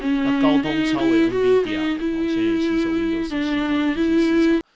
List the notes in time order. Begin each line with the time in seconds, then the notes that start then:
0.00 C#4
0.63 D#4
0.99 E4
1.31 F#4
1.65 D#4
1.99 E4
3.30 D4
3.95 E4